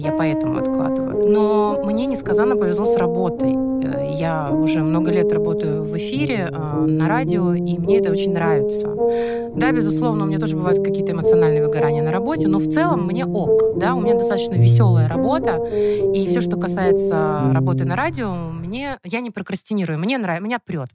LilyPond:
\new Staff \with { instrumentName = "tuba" } { \time 4/4 \tempo 4 = 107 dis'4 c'4 gis4 cis'4 | gis4 ais4 c'4 cis'4 | dis'4 gis2 cis4 | dis4 f4 g4 gis4 |
ais4 dis2 g4 | a4 ais4 dis4 f4 | a8 f8 ais4 ais,4 c'8 ais8 | gis8 g8 f4 g4 c4 | }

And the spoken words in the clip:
Я поэтому откладываю. Но мне несказанно повезло с работой. Э, я уже много лет работаю в эфире, э, на радио, и мне это очень нравится. Да, безусловно, у меня тоже бывают какие-то эмоциональные выгорания на работе, но в целом мне ок. Да, у меня достаточно веселая работа, и все, что касается работы на радио, мне я не прокрастинирую, мне нравится, меня прет,